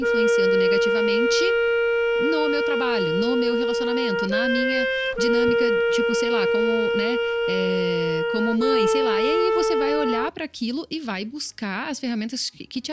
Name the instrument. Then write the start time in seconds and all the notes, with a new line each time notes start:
clarinet
0.01 A#4
4.29 C5
5.15 A#4
8.58 A4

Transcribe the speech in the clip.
influenciando negativamente no meu trabalho, no meu relacionamento, na minha dinâmica, tipo, sei lá, como, né, é, como mãe, sei lá. E aí você vai olhar para aquilo e vai buscar as ferramentas que, que te